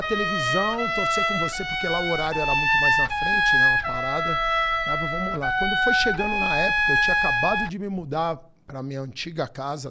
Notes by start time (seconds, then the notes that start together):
0.01 D#5
0.77 E5
1.52 F#5
2.31 A5
3.10 G#5
3.83 E5
5.41 F#5
6.17 G#5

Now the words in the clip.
a televisão, torcer com você, porque lá o horário era muito mais na frente, né? Uma parada. Dava, vamos lá. Quando foi chegando na época, eu tinha acabado de me mudar pra minha antiga casa,